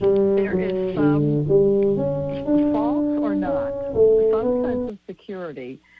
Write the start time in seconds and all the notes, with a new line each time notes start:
0.00 G3
0.51 F#3
0.95 D3
1.48 G3
1.96 C#4
2.45 D4
3.44 C#4
3.94 A3
4.42 B3